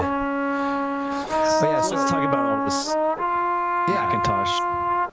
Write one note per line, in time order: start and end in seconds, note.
0.00 1.28 C#4
1.28 1.91 D#4
1.91 2.85 C#4
2.85 3.17 D#4
3.17 5.09 F4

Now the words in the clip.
Oh yeah, So, so, let's talk about all this yeah. Macintosh.